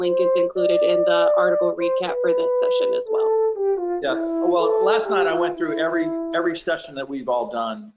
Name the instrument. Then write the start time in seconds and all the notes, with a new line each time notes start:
horn
0.00 C5
0.55 D5
1.78 C5
2.05 B4
3.06 A4
3.55 G4
3.77 F4
4.07 E4
4.56 A4
5.05 G4
5.29 F4
5.54 E4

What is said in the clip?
link is included in the article recap for this session as well. Yeah, well, last night I went through every every session that we've all done